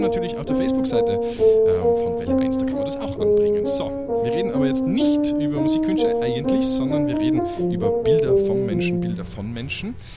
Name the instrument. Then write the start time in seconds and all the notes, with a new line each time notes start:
tuba
0.00 A#3
0.48 C4
0.90 A#3
1.38 A3
1.80 A#3
2.27 C4
2.72 C#4
3.18 G#3
3.63 C#4
4.08 A#3
4.53 C4
4.97 D4
5.55 D#4
5.98 A#3
6.44 C4
6.90 D4
7.12 D#4
7.36 F4
7.57 F3
7.81 A#3
8.03 A3
8.26 G3
8.70 F3